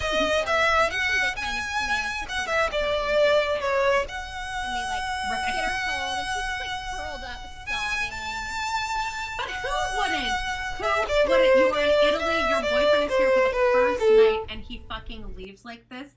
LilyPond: \new Staff \with { instrumentName = "violin" } { \time 4/4 \tempo 4 = 133 dis''4 e''4 fis''4 gis''4~ | gis''4 fis''8 e''8 d''2 | cis''4 fis''2.~ | fis''1~ |
fis''4 gis''4 a''2~ | a''4 fis''2. | e''8 d''8 c''4 d''4 e''4 | d''4 c''4 b'4 a'4 | }